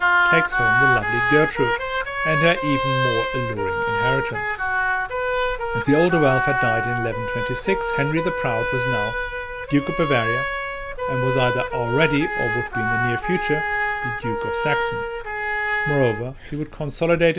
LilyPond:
\new Staff \with { instrumentName = "oboe" } { \time 4/4 \tempo 4 = 118 f'4 fis'4 gis'4 ais'8 c''8 | cis''4 c''2 ais'4~ | ais'8 gis'8 fis'4 b'4 ais'8 gis'8 | fis'2 b'4 ais'4 |
b'2. cis''4~ | cis''4. b'4. ais'4 | gis'4 fis'4 gis'2 | ais'2 gis'2 | }